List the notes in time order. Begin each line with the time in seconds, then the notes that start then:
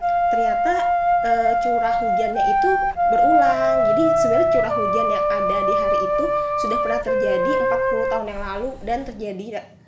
0.00 F5
2.33 G5
2.95 F5
3.52 E5
4.68 D5
7.05 C5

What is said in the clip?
ternyata eh, curah hujannya itu berulang. Jadi sebenarnya curah hujan yang ada di hari itu sudah pernah terjadi 40 tahun yang lalu dan terjadi